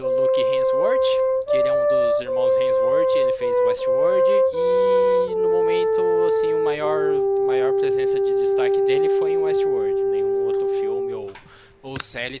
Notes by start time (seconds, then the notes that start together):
0.00 C5
1.46 D5
2.25 C5
3.39 B4
3.77 C5
4.53 B4
5.27 A4
6.80 G4